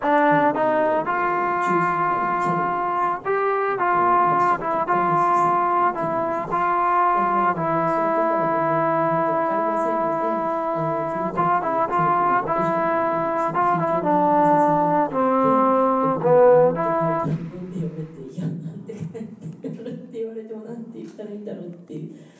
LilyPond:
\new Staff \with { instrumentName = "trombone" } { \time 4/4 \tempo 4 = 111 d'4 dis'4 f'2~ | f'2 g'4 f'4~ | f'8 e'8 f'2 e'4 | f'2 e'2~ |
e'1~ | e'4 f'8 e'8 f'4 e'4~ | e'4 f'8 e'8 d'2 | c'2 b4 e'4 | }